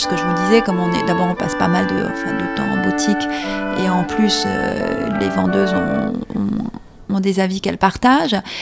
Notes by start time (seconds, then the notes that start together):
0.00 B3 D4 D5 G5
0.65 A3 E4 C#5 A5
1.34 B3 D4 D5 G5
2.02 C#4 E4 A4
2.70 D4 F#5
3.42 G3 B4 E5
3.75 F#5
3.91 G5
4.05 A3 A4 F#5
4.77 A2 C#4 E5
5.11 G2 G4
5.44 D3 A3 F#4 D5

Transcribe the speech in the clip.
Ce que je vous disais, comme on est, d'abord, on passe pas mal de, enfin, de temps en boutique et en plus, euh, les vendeuses ont, ont ont des avis qu'elles partagent.